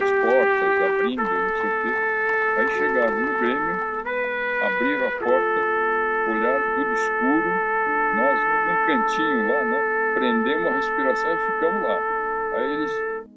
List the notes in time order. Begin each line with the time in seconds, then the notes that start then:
0.00 G4
1.17 A4
4.05 B4
5.21 A4